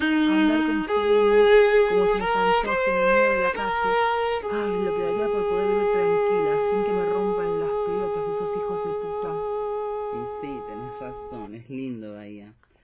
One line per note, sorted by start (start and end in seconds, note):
0.00 0.87 D#4
0.87 2.19 G#4
2.20 2.64 A#4
2.66 3.54 C5
3.55 4.42 A#4
4.42 11.47 G#4